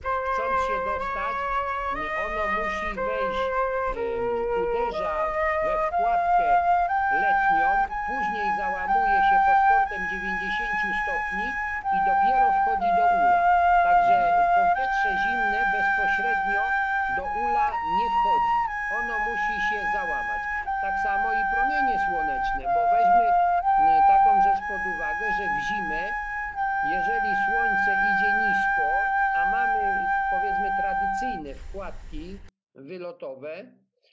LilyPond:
\new Staff \with { instrumentName = "flute" } { \time 4/4 \tempo 4 = 61 c''4 cis''4 dis''4 c''4 | ais'4 dis''4 f''4 g''4 | gis''4 g''4 gis''2 | g''4 f''2 g''4~ |
g''4. gis''8 ais''4 gis''4~ | gis''4 g''2 f''4 | g''4 gis''2 g''4~ | g''1 | }